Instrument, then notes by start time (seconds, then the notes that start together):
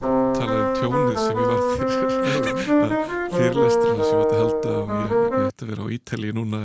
bassoon
0.01 C3
0.45 C4
0.89 B3
1.14 A3
1.34 B3
1.77 C4
2.66 D4
2.88 D#4
3.07 F4
3.31 F3
3.54 A#3
3.95 D#3
4.87 G#3
5.08 A#3
5.30 C4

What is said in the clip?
talað um tjónið sem ég var fyrir fyrirlestruna sem ég átti að halda og ég, ég ætti að vera á Ítali núna